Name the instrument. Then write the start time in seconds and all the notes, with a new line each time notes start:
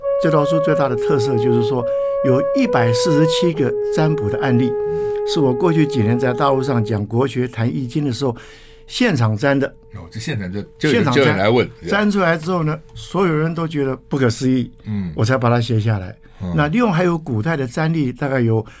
horn
0.00 C#5
0.87 G#4
1.78 C#5
2.64 B4
3.54 G#4
7.04 A4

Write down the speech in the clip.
这套书最大的特色就是说，有一百四十七个占卜的案例，是我过去几年在大陆上讲国学、谈易经的时候现场占的。哦，这现场就就现场就来问，粘出来之后呢，所有人都觉得不可思议，嗯，我才把它写下来。嗯、那另外还有古代的占例，大概有